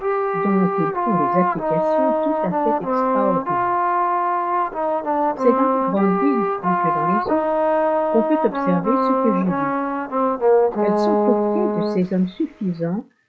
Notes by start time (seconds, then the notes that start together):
0.00 G4
0.94 F4
1.57 D#4
2.50 D4
2.82 C4
3.45 F4
4.72 D#4
5.03 D4
5.35 C4
5.96 G4
6.63 F4
7.28 D#4
8.50 C#4
8.82 C4
9.46 C#4
10.09 C4
10.39 A#3
10.75 G#3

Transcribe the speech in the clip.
dont ils font des applications tout à fait extraordinaires. C'est dans les grandes villes plus que dans les autres qu'on peut observer ce que j'ai dit, elles sont peuplées de ces hommes suffisants